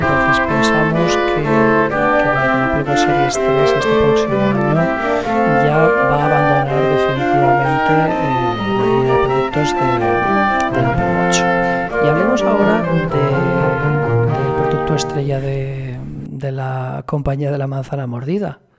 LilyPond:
<<
  \new Staff \with { instrumentName = "flute" } { \time 4/4 \tempo 4 = 126 c''2 d''4 c''4 | d''4 e''4 f''4 e''4 | d''2 e''4 f''4 | d''4 g''4 dis''4 f''4 |
g''4 a''4 ais''2 | a''4 g''4. f''4.~ | f''4 d''2 c''8 ais'8 | a'4 ais'4 g'2 | }
  \new Staff \with { instrumentName = "oboe" } { \time 4/4 g'4 a'4 b'4 a'4 | g'2 a'8 b'8 c''4~ | c''4 b'8 a'8 g'4 a'4 | f'4 d''4 c''4. ais'8~ |
ais'4 dis''2 d''8 e''8 | f''8 e''8 d''4. c''16 ais'16 a'4~ | a'4 f'4 ais'4 c''8 e'8 | f'2 dis'2 | }
  \new Staff \with { instrumentName = "horn" } { \time 4/4 e'2 f'4 e'4 | d'4 c'8 e'8 f'4 g'4 | a'4 g'8 f'8 e'8 d'8 c'4 | ais8 c'8 d'4 g'4 f'4 |
dis'4. f'8 g'2 | f'4. e'16 d'16 e'4 c'4~ | c'4 ais8 c'8 d'4 g8 c'8~ | c'4 ais2. | }
  \new Staff \with { instrumentName = "double bass" } { \time 4/4 c'4 a4 gis4 a4 | b4 c'4 d'4 c'8 ais8 | a4 g4 c'8 ais8 a4 | ais4 b4 c'4 d'4 |
dis'8 d'8 c'4 g8 a8 ais8 c'8 | d'8 c'8 ais8 g8 c'8 c8 f4~ | f4 ais8 a8 g8 f8 e8 c8 | f8 dis8 d8 ais,8 dis2 | }
>>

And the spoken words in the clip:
entonces pensamos que, bueno que el Apple Watch Series 3 este próximo año ya va a abandonar definitivamente eh, la línea de productos de, del Apple Watch. Y hablemos ahora de, del producto estrella de, de la compañía de la manzana mordida.